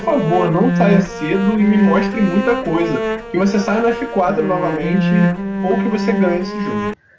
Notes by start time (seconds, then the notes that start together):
0.00 A3
0.52 F3
1.06 A#3
1.58 G3
2.11 C4
2.65 A3
3.19 A#3
4.27 D#3
4.81 F3
5.35 G3
6.40 G#3